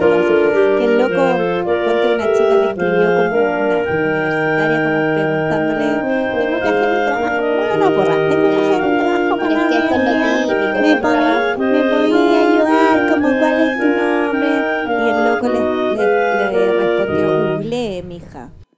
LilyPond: <<
  \new Staff \with { instrumentName = "clarinet" } { \time 4/4 \tempo 4 = 109 ais'2 c''4 d''4 | e''4 f''2 g''4~ | g''1 | f''4. dis''2~ dis''8 |
f''4 g''4 gis''4 g''4 | f''4 dis''4 f''4 g''4 | gis''2 g''4 f''4 | dis''4 f''4 d''4 dis''4 | }
  \new Staff \with { instrumentName = "clarinet" } { \time 4/4 f'4 g'8 ais'4 a'8 ais'4~ | ais'4 c''4 ais'2~ | ais'2. c''4~ | c''4 ais'2.~ |
ais'2 c''4 ais'8 c''8 | cis''4 c''4 f'4 ais'4 | c''4 ais'2~ ais'8 gis'8 | fis'4 b'4 ais'2 | }
  \new Staff \with { instrumentName = "horn" } { \time 4/4 d'2 f'2 | g'4 gis'4 d'4 dis'4~ | dis'1~ | dis'4 d'4 g'2 |
f'4 dis'2. | ais'8 gis'8 g'8 gis'4. g'8 f'8 | dis'4 f'4 dis'4 d'4 | dis'4 gis'4 f'4 fis'4 | }
  \new Staff \with { instrumentName = "tuba" } { \time 4/4 ais8 a8 g4 f4 ais4 | a8 g8 f4 ais4 dis4~ | dis2 dis'8 d'8 c'8 ais8 | gis4 ais4 dis4 dis'4 |
d'4 dis'4 c'4 g8 gis8 | ais4 c'4 d'4 dis'8 d'8 | c'4 d'4 dis'4 ais4 | b4 gis4 ais4 dis4 | }
>>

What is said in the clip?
de lo hace falso. que el loco, ponte una chica le escribió como una universitaria, como preguntándole, tengo que hacer un trabajo, bueno, una porra, tengo que hacer un trabajo para Pero la es que esto es lo típico, me es un podí- trabajo. me ayudar, como cuál es tu nombre, y el loco le, le, le respondió, googleé, mija,